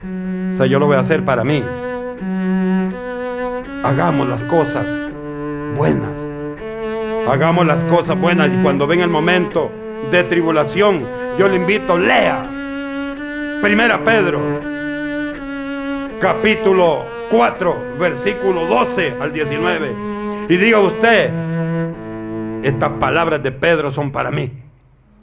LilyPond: \new Staff \with { instrumentName = "cello" } { \time 4/4 \tempo 4 = 82 fis2 b4 fis4 | b4 cis'4 d'4 d4~ | d4 a4 e4 fis4 | gis4 a2 b4 |
c'4 cis'4 d'4 d4 | d'4 cis'4 a4 ais4 | b2~ b8 a8 gis4 | a4 e4 a,2 | }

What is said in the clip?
O sea, yo lo voy a hacer para mí. Hagamos las cosas buenas. Hagamos las cosas buenas y cuando venga el momento de tribulación, yo le invito, lea. Primera Pedro, capítulo 4, versículo 12 al 19. Y diga usted, estas palabras de Pedro son para mí.